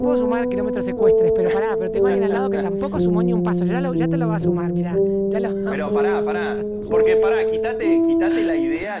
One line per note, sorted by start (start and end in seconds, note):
0.00 0.96 B3
0.96 1.94 A3
1.94 2.92 G3
2.94 3.91 F3
3.91 4.40 E3
4.42 4.91 F3
4.91 5.87 G3
5.87 6.85 G#3
6.89 7.82 A3
7.82 8.80 E4